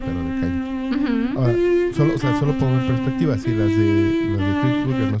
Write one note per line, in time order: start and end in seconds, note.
0.00 1.44 C4
1.44 1.93 F4
1.95 2.20 E4
2.20 2.44 D4
2.44 3.41 C4
3.44 4.38 E4
4.38 4.87 D4
4.90 5.14 C4